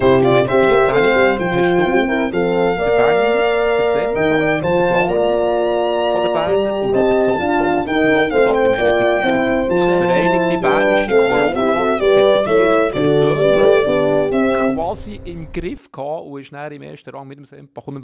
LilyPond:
<<
  \new Staff \with { instrumentName = "violin" } { \time 4/4 \tempo 4 = 130 c''8 d''8 e''4 f''4 g''4~ | g''4 f''2.~ | f''4 g''4 a''4 ais''4~ | ais''2. a''4~ |
a''4 g''4 f''8 g''4.~ | g''4 a''2 g''4 | f''4 e''4 d''4 e''4 | d''2. e''4 | }
  \new Staff \with { instrumentName = "horn" } { \time 4/4 g'4 c''2.~ | c''8 ais'8 a'4 d''2~ | d''4 dis''8 d''8 c''4 d''4~ | d''2. dis''4 |
f''4 ais'4 c''4 d''4 | c''2. b'4 | a'4 g'8 a'8 b'4 cis''4 | a'4 b'4 g'2 | }
  \new Staff \with { instrumentName = "horn" } { \time 4/4 e'8 f'8 g'4 c'4 f'4~ | f'8 e'8 c'4 ais'2~ | ais'2 f'2~ | f'2 g'2 |
f'4 dis'4 c'4 f'4 | e'4 f'4 e'4 d'4 | c'8 d'8 e'8 fis'8 g'4 e'4 | fis'4 g'4 d'4 c'4 | }
  \new Staff \with { instrumentName = "tuba" } { \time 4/4 c4 c'8 ais8 a8 g8 f4 | c'4 f4 ais2~ | ais4 dis4 f4 ais4~ | ais2 g4 c'4 |
d'4 dis'4 a4 ais4 | c'4 f2 g4 | a8 b8 c'4 g4 a4 | d4 g8 a8 b4 c'4 | }
>>